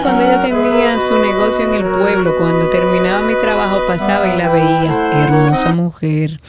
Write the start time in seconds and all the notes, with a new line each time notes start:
0.00 F#3 C#4 A#4 F#5
0.48 G#3 G#4 B4 E5
0.69 A#3
0.91 B3 F#4 D#5
1.35 B2
1.79 F#3 A#4 C#5
2.24 B3 B4 D#5
3.96 G3 B3 E5
4.21 F#3
4.39 E3 E4 G5
4.85 A3 C5 F#5
5.29 A#3 C#5
5.50 C4 D#4 D#5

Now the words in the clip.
cuando ella tenía su negocio en el pueblo, cuando terminaba mi trabajo pasaba y la veía, hermosa mujer.